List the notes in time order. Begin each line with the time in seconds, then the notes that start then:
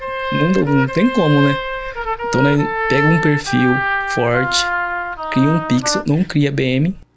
0.00 C5
0.65 A#4
0.87 C5
1.95 A#4
2.05 A4
2.18 A#4
2.57 A4
3.44 G4
4.31 F4
5.16 D#4
5.81 D4